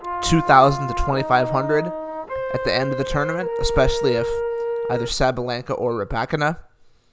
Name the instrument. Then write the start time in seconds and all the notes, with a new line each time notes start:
trombone
0.00 F4
1.14 D#4
2.28 C5
3.41 A#4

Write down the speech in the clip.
2,000 to 2,500 at the end of the tournament, especially if either Sabalenka or Rybakina,